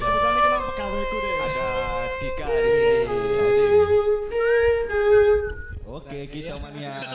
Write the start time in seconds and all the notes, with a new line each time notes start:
0.00 D5
0.58 C5
2.47 A#4
3.06 G#4
4.30 A#4
4.89 G#4